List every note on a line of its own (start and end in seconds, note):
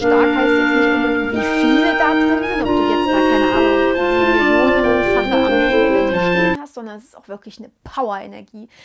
0.00 1.31 A#3
0.00 1.32 D4
0.00 3.05 A#4
0.00 1.32 F5
1.33 2.64 D#4
1.33 2.41 G5
2.41 2.63 G#5
2.64 3.06 D4
2.64 3.08 F4
2.64 3.94 A#5
3.05 3.50 D#4
3.05 3.52 F#4
3.05 4.36 C5
3.52 3.96 E4
3.52 3.96 G4
3.94 4.18 F4
3.94 5.28 F4
3.94 4.81 A5
4.19 4.39 E4
4.38 4.61 D4
4.38 5.25 D5
4.61 4.83 C4
4.83 5.05 A#3
4.83 6.12 G5
5.05 5.24 G3
5.24 5.46 C4
5.24 5.48 E4
5.24 6.55 C5
5.48 5.71 A#3
5.48 5.69 D4
5.69 5.89 A3
5.69 6.13 E4
5.89 6.11 G3
6.11 6.54 F3
6.11 6.34 F4
6.11 6.55 A5
6.34 6.55 E4